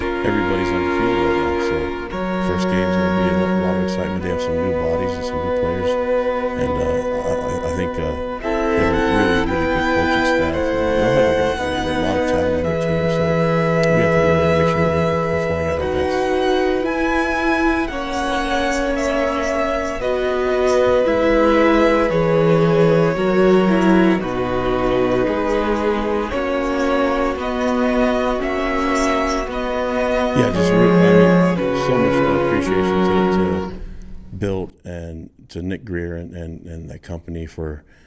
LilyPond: <<
  \new Staff \with { instrumentName = "violin" } { \time 4/4 \tempo 4 = 57 ais'2 cis''2 | dis''1 | e''8 fis''8 g''4 fis''2 | e''2. fis''4 |
gis''4 fis''4 e''4 dis''4 | e''4 cis''2 b'4~ | b'4 cis''4 dis''4 e''4 | dis''4 cis''4 b'4 ais'4 | }
  \new Staff \with { instrumentName = "violin" } { \time 4/4 f'2 ais'2 | b'1 | a'4 b'4 c''4 b'4~ | b'1~ |
b'4 cis''2 b'4~ | b'2 ais'4 fis'4 | gis'4 fis'2.~ | fis'4 gis'4 fis'8 f'8 fis'4 | }
  \new Staff \with { instrumentName = "viola" } { \time 4/4 cis'2 fis'2~ | fis'1 | e'2. dis'4 | gis'2. fis'4 |
e'4 cis'2 fis'4 | e'4 gis'4 fis'8 e'8 dis'4~ | dis'4 cis'4 b4 cis'4 | b4 gis4 cis'2 | }
  \new Staff \with { instrumentName = "cello" } { \time 4/4 ais2 fis2 | b1 | c'4 b4 a4 b4 | e2. dis'4 |
e'4 ais2 b4 | gis4 e4 fis4 b,4 | gis4 ais4 b4 ais4 | b4 f4 cis4 fis4 | }
>>